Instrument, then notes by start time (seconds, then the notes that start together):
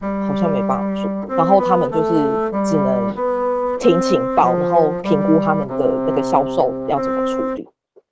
bassoon
0.01 G3
1.28 C4
1.57 B3
1.90 A3
2.51 G3
3.14 B3
3.82 C4
4.41 F3
5.03 G3
5.67 C3
6.94 C4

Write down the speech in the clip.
好像没办法做，然后他们就是只能。听情报，然后评估他们的那个销售要怎么处理。